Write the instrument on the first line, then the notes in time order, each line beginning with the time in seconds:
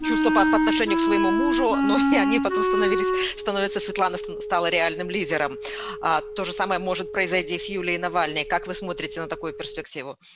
clarinet
0.00 D#4
0.84 E4
1.68 C#4
2.46 F#4
3.27 G#4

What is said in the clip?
чувство по, по отношению к своему мужу, но и они потом становились, становятся, Светлана стала реальным лидером. А, то же самое может произойти с Юлией Навальной. Как вы смотрите на такую перспективу?